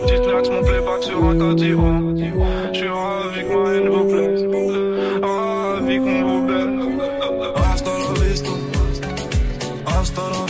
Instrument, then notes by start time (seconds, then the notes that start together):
tuba
0.00 B3
1.13 E3
2.29 F#3
3.47 G3
5.78 C4
6.93 C#4
8.06 C#3